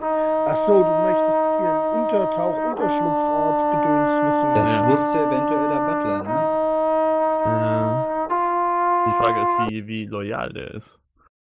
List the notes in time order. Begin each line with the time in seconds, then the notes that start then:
0.00 D#4
2.79 D4
6.24 D#4
8.29 F4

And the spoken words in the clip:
Ach so, du möchtest ihren Untertauch, Unterschlupfort gedöns wissen. Das Ja. wüsste eventuell der Butler, ne? Äh, die Frage ist, wie, wie loyal der ist.